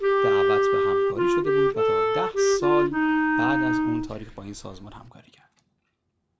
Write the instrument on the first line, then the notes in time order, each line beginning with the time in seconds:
clarinet
0.00 G4
1.15 F4
1.43 G4
1.73 A4
2.34 G4
2.59 F4
2.89 D#4